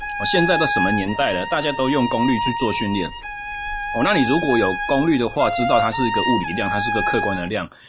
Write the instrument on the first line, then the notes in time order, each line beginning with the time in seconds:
violin
0.00 G#5
1.07 A#5
3.22 G#5
5.38 F5
5.92 A#5
6.43 G#5